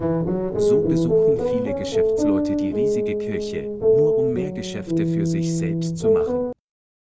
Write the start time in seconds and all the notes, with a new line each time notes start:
0.00 E3
0.26 F#3
0.53 G#3
0.84 E3
1.08 A3
1.38 B3
1.65 C#4
1.92 A3
2.17 D4
2.71 G#3
3.81 A3
4.34 F#3
4.87 E3
6.02 A3
6.26 B3